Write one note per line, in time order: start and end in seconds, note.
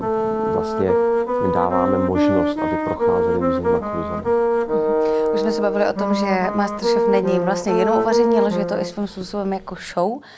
0.00 0.85 A3
0.86 1.26 A#3
1.26 1.68 B3
1.68 2.11 C4
2.13 2.55 D4
2.55 2.98 D#4
2.98 3.39 A#3
3.39 3.61 C4
3.63 3.80 A#3
3.80 4.22 G#3
4.23 4.66 A#3
4.67 5.95 D#3
5.95 6.37 G3
6.40 6.81 G#3
6.81 7.21 A#3
7.21 7.64 F3
7.66 8.08 A3
8.08 8.49 A#3
8.49 8.91 F3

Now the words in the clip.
vlastně jim dáváme možnost, aby procházeli různýma kurzama. Uh-huh. Už jsme se bavili o tom, že Masterchef není vlastně jenom o vaření, ale že je to i svým způsobem jako show.